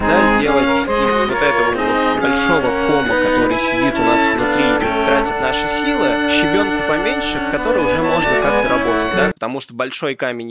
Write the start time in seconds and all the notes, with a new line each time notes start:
0.00 G#3 C4 D#4 G#4
0.42 C#4 G#4 F5
0.65 A#4
0.85 G#3 G#4 C5 D#5
1.11 F#4
1.29 A#3 F4 A#4 C#5
1.73 C4 D#4 G#4 D#5
2.17 C#4 F5
2.61 A#3 A#4 F#5
3.07 B3 D#4 B4
3.49 E4 G#5
3.92 C#4 A4 A5
4.37 B3 D4 F5
4.80 A3 C#4 G5
5.24 D4 F#5
7.33 C#4
7.55 B3 B4
7.77 G#5
7.98 E4 C#5 A5
8.21 A3 F#4 D5
8.41 G#3 B3 G#5
8.63 C#4 E4 C#5
8.87 A3 F#5
9.09 F#3 A4